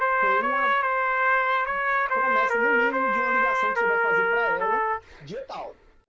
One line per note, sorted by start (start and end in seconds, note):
0.00 0.42 C5
0.42 0.82 C#5
0.82 1.66 C5
1.66 2.08 C#5
2.10 2.49 C5
2.49 2.91 A#4
2.92 3.75 C5
3.75 4.59 A#4
4.59 5.01 A4